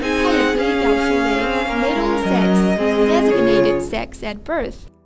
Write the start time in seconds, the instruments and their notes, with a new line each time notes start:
0.00 cello C4, viola D#4, violin G#4 G#5
0.29 violin F#5
0.56 cello C#4, viola C#4, violin F5
1.40 cello C4
1.66 cello A#3, violin A#4
1.94 cello G#3
2.23 cello F#3, violin D#5
2.76 cello G#3, viola C4, violin G#4
3.30 cello C#3, viola F4, violin C#5